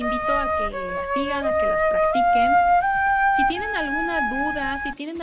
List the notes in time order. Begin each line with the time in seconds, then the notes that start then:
0.00 D#5
0.71 C#5
1.41 D#5
2.12 F5
2.81 G5
3.53 G#5